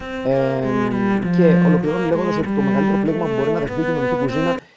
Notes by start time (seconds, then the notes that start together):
0.00 C4
0.32 A#3
0.63 G#3
0.91 G3
1.23 F3
1.84 A#3
2.13 G#3
2.45 G3
3.06 A3
3.67 B3
4.29 C4